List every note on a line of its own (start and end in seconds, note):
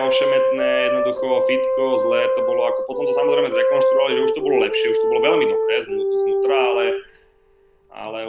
0.00 0.57 C5
0.57 1.15 D5
1.16 2.91 C5
2.91 3.50 B4
3.50 4.08 C5
4.08 4.37 A4
4.38 4.67 G4
4.68 5.84 A4
5.86 7.03 G4